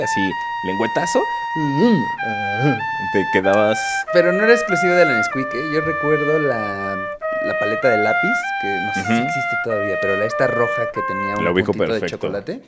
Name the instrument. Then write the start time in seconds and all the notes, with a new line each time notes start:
trumpet
0.00 A5
0.30 A#5
2.17 G5
2.78 A5
3.43 G5
4.07 D#5
4.68 F5
5.31 D5
7.21 D#5
7.82 F5
8.43 G5
9.04 F5
9.68 D#5
10.29 D5
10.95 C5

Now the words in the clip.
así, lengüetazo, te quedabas... Pero no era exclusiva de la Nesquik, ¿eh? Yo recuerdo la, la paleta de lápiz, que no sé si existe todavía, pero la esta roja que tenía un La puntito de perfecto. chocolate.